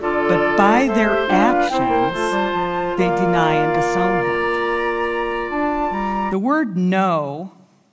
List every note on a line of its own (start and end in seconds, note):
0.00 0.85 D3
0.00 0.84 F4
0.00 0.86 A4
0.00 0.85 D5
0.84 1.27 A3
0.84 1.05 A4
0.84 1.49 C5
0.84 1.27 E5
1.06 1.27 G4
1.27 1.69 D4
1.27 1.68 F4
1.27 1.68 F5
1.49 1.70 B4
1.68 1.87 C4
1.68 2.10 E4
1.68 2.98 C5
1.68 2.11 G5
1.87 2.09 A#3
2.12 2.30 A3
2.12 6.33 F4
2.12 2.96 A5
2.30 2.51 G3
2.53 2.95 F3
2.96 5.50 A#3
2.96 6.33 D5
2.96 4.22 F5
4.22 5.49 A#5
5.50 5.90 D4
5.50 5.92 A5
5.90 6.33 G3
5.90 6.33 A#5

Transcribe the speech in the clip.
but by their actions they deny and disown him. The word know